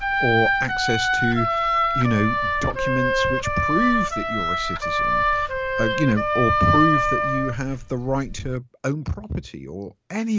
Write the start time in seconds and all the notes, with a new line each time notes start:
0.00 G5
0.68 F#5
1.35 E5
2.04 D5
2.75 C5
3.43 D5
4.10 E5
4.80 D5
5.49 C5
6.16 D5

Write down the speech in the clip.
or access to you know, documents which prove that you're a citizen, uh, you know, or prove that you have the right to own property, or any